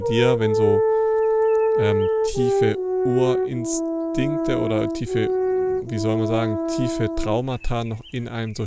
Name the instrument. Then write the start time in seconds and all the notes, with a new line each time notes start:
horn
0.00 A#4
0.39 A4
2.34 G4
2.72 F#4
3.51 E4
5.05 F#4
5.86 E4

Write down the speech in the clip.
dir, wenn so ähm, tiefe Urinstinkte oder tiefe, wie soll man sagen, tiefe Traumata noch in einem so